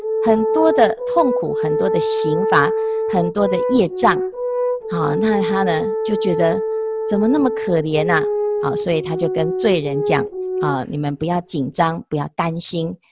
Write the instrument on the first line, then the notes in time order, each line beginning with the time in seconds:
horn
0.00 A4
0.97 B4
1.45 A4
3.35 B4
3.84 F#4
4.32 B4
4.81 A4
7.91 G#4
8.88 F#4
9.80 G#4
10.31 F#4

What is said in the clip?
很多的痛苦，很多的刑罚，很多的业障。好，那他呢就觉得怎么那么可怜呐？好，所以他就跟罪人讲：啊，你们不要紧张，不要担心，